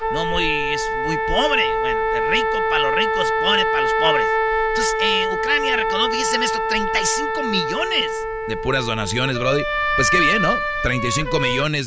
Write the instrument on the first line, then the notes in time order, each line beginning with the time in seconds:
oboe
0.00 A4
9.33 D5
10.89 C#5
11.25 B4